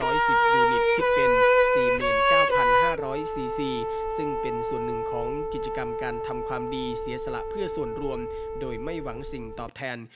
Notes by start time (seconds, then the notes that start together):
0.01 A#4
0.99 B4
2.00 C#5
2.50 B4
2.96 A4